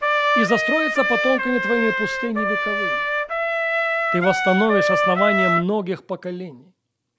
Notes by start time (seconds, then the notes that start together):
0.01 D5
0.48 D#5
0.95 D5
1.38 C5
2.35 D5
3.29 E5
4.21 F#5
4.68 D5
5.15 E5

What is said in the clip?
«И застроятся потомками твоими пустыни вековые, ты восстановишь основание многих поколений,